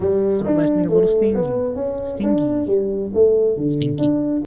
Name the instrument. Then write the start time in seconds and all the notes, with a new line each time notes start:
tuba
0.00 G3
0.45 D4
0.88 A3
1.34 B3
1.75 C#4
2.22 D4
2.66 G3
3.14 A3
3.56 D3
3.97 D4